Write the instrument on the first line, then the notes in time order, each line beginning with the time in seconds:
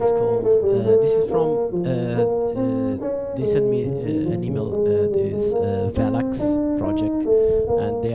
tuba
0.00 A#3
0.43 A3
0.61 G3
0.85 A3
1.30 A#3
1.71 F3
2.14 A#3
2.55 C4
3.01 C#4
3.39 G#3
3.84 C#3
4.04 D#3
4.25 F3
4.47 C#3
4.70 G#3
5.10 G3
5.31 G#3
5.51 A#3
5.95 C4
6.39 D4
6.82 D#4
7.25 A3
7.67 A#3